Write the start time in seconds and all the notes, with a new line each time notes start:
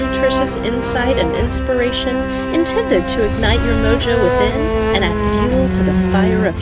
0.00 C4
0.48 A#3
1.47 C4
3.50 C#4
4.02 B3
4.50 A3
4.99 G#3
5.51 F#3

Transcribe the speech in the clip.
nutritious insight and inspiration intended to ignite your mojo within and add fuel to the fire of